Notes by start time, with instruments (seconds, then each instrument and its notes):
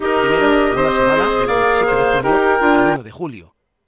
0.00 bassoon D#4, clarinet G4, oboe A#4, flute D#5
0.38 bassoon D4
0.75 bassoon C4, oboe C5
1.12 clarinet G#4
1.47 bassoon A#3, oboe D5, flute F5
1.86 oboe C5
2.22 bassoon D#4, clarinet G4, oboe A#4, flute G5
2.59 bassoon D4, clarinet F4